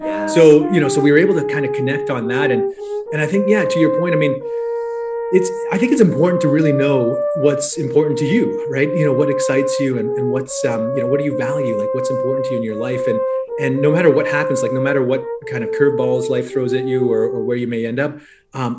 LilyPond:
\new Staff \with { instrumentName = "horn" } { \time 4/4 \tempo 4 = 109 dis'4 f'8 g'8 gis'2 | g'4 gis'8 ais'8 c''2 | ais'2. c''4 | d''2 ais'2 |
c''2 gis'4 cis''4~ | cis''8 c''2~ c''8 cis''8 c''8~ | c''8 ais'8 c''2~ c''8 ais'8 | a'2 g'2 | }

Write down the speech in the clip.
Yes. So you know, so we were able to kind of connect on that, and and I think yeah, to your point, I mean, it's i think it's important to really know what's important to you right? You know what excites you and, and what's um you know what do you value? Like what's important to you in your life? And and no matter what happens like no matter what kind of curveballs life throws at you or, or where you may end up um,